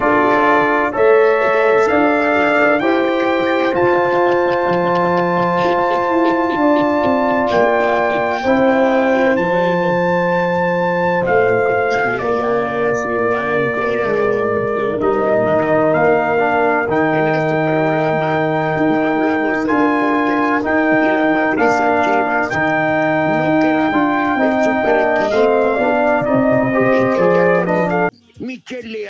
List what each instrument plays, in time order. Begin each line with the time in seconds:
0.00 tuba D4, trombone F4, horn A4, trumpet D5
0.92 tuba A3, trombone A4, horn C#5, trumpet E5
1.87 tuba D4, horn D5, trumpet F5
2.79 tuba E4, trombone G4, horn C5, trumpet G5
3.72 trombone F4, tuba F4, trumpet A5
4.67 tuba F3
5.63 tuba F4
6.08 tuba E4
6.55 tuba D4, horn D5
7.02 tuba C4
7.50 tuba A#3, trumpet G5
8.42 tuba C4, trombone E4, horn C5
9.36 tuba F3, trombone F4, trumpet A5
11.26 tuba A3, trumpet F5
12.18 tuba A#3, horn A#4, trumpet D5
14.03 tuba G#3
14.99 tuba G3, trombone D#4, trumpet D#5
15.46 tuba D#3
15.92 tuba A#3, trumpet F5
16.38 trombone D4
16.87 tuba D#3, trombone D#4, trumpet G5
18.76 tuba D#4
19.67 tuba D4, trombone F4, trumpet G#5
20.62 trombone D#4, tuba D#4, trumpet G5
21.56 tuba A#3, trombone D4, trumpet F5
22.49 tuba D#3, trombone D#4, trumpet G5
23.43 tuba D#4
23.91 tuba D4, trombone F4
24.35 tuba C4, trombone D#4, horn D#5
24.83 tuba A#3, trombone D4
25.30 tuba A3, trombone C4, trumpet F5
25.74 tuba B3, trombone D4, horn D5
26.24 tuba C4, trombone D#4, trumpet D#5
26.71 trombone G4, horn C5
27.17 tuba F3, trombone G#4, trumpet D5
27.65 trombone D4, horn B4, trumpet D#5
27.89 horn A4, trumpet F5